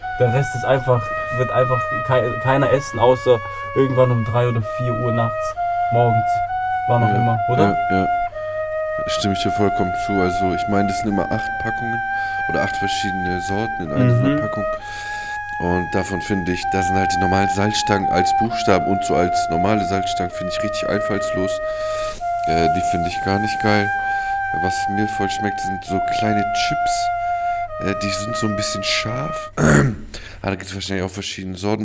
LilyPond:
\new Staff \with { instrumentName = "flute" } { \time 4/4 \tempo 4 = 65 fis''4 dis''2 cis''4~ | cis''4 dis''4 f''4 fis''4 | f''4 dis''4 f''2 | g''2. dis''4 |
gis''2 g''4 gis''8 g''8 | f''2 dis''2 | f''4 g''2. | f''2 dis''2 | }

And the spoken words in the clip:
Der Rest ist einfach, wird einfach kei- keiner essen, außer irgendwann um drei oder vier Uhr nachts, morgens. War noch ja, immer, oder? Ja, ja. Stimme ich dir vollkommen zu. Also ich meine, das sind immer acht Packungen oder acht verschiedene Sorten in einer Mhm. Packung. Und davon finde ich, da sind halt die normalen Salzstangen als Buchstaben und so als normale Salzstangen finde ich richtig einfallslos. Äh, die finde ich gar nicht geil. Was mir voll schmeckt, sind so kleine Chips. Äh, die sind so ein bisschen scharf. ah, da gibt es wahrscheinlich auch verschiedene Sorten.